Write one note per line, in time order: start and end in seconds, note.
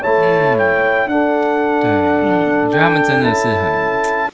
0.00 1.06 A3
0.00 1.09 E4
0.00 1.07 C#5
0.00 0.56 A5
0.58 1.08 G5
1.06 3.20 D4
1.06 3.21 D4
1.06 4.29 A4
1.06 2.69 F#5
2.71 3.24 G5
3.21 4.29 C#4
3.21 4.29 E4
3.21 4.29 A5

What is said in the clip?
嗯，对，嗯，我觉得他们真的是很